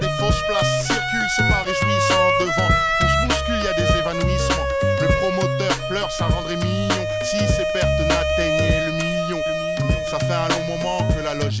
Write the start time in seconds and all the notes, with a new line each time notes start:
0.00 D#5
0.84 F#5
1.65 C#5
2.45 E5
3.28 D#5
4.11 C#5
5.78 D#5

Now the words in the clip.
Des fausses places circulent, c'est pas réjouissant. Devant, on se bouscule, y a des évanouissements. Le promoteur pleure, ça rendrait mignon. Si ses pertes n'atteignaient le million. Le million. Ça fait un long moment que la loge